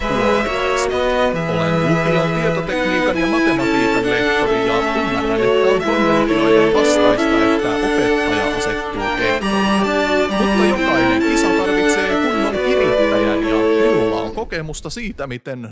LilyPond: <<
  \new Staff \with { instrumentName = "violin" } { \time 4/4 \tempo 4 = 134 e''2 dis''4 e''4~ | e''2 fis''4 gis''4 | a''4 fis''4 e''2 | cis''4 e''4 cis''4 d''4 |
e''4 fis''2. | g''4 ais''4 a''4 ais''4 | g''4 a''4 fis''4 e''4 | d''2 cis''2 | }
  \new Staff \with { instrumentName = "violin" } { \time 4/4 b'4 cis''4 b'2~ | b'1 | a'1~ | a'4 b'4 a'4. gis'8 |
a'1 | ais'8 c''8 d''2. | c''8 ais'8 a'2. | b'2 a'2 | }
  \new Staff \with { instrumentName = "viola" } { \time 4/4 gis'4 fis'2 gis'4~ | gis'2 dis'4 e'4~ | e'4 d'4 cis'2 | fis'4 e'2 d'4 |
e'4 d'2.~ | d'4 g'4. fis'8 g'8 f'8 | e'2 d'4. e'8 | fis'4 e'2. | }
  \new Staff \with { instrumentName = "cello" } { \time 4/4 gis4 ais4 b4 e4~ | e2 b4 e'4 | cis'4 d'4 a2~ | a4 gis4 a4 b4 |
cis'4 d'2. | ais8 a8 g4 d'4 g4 | c'4 cis'4 d'4. cis'8 | b8 a8 gis4 a2 | }
>>